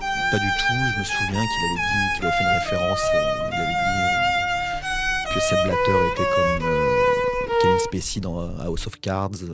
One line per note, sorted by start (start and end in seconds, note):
0.00 1.08 G5
1.08 1.30 G#5
1.33 1.76 A#5
1.76 2.19 G#5
2.21 2.65 F5
2.65 3.51 D#5
3.51 4.82 F5
4.82 5.25 F#5
5.25 5.69 D#5
5.71 6.15 B4
6.16 6.59 C#5
6.60 7.46 B4
7.46 7.90 A#4